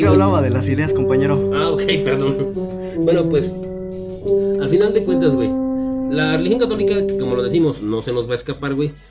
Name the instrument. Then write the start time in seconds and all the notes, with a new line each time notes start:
tuba
0.02 G2
0.85 G3
2.54 F#3
2.94 E3
3.37 F#3
4.24 G3
5.06 C4
6.75 G3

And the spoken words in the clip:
Yo esto. hablaba de las ideas, compañero. Ah, ok, perdón. Bueno, pues, al final de cuentas, güey, la religión católica, que como lo decimos, no se nos va a escapar, güey,